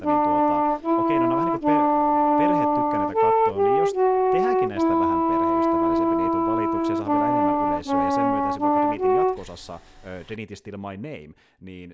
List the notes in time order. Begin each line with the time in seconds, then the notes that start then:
0.00 D4
0.80 E4
1.58 D4
3.12 A4
3.52 G4
3.91 F#4
4.71 E4
7.02 D4
7.82 C#4
8.57 D4
8.96 F#4